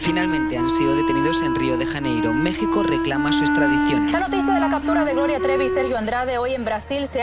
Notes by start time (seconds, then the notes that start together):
0.00 D#4
0.53 E4
1.98 D#4
2.54 E4
3.10 D4
4.24 C#4
4.80 D4
5.07 E4
5.35 F#4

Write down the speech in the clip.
Finalmente han sido detenidos en Río de Janeiro. México reclama su extradición. La noticia de la captura de Gloria Trevi y Sergio Andrade hoy en Brasil se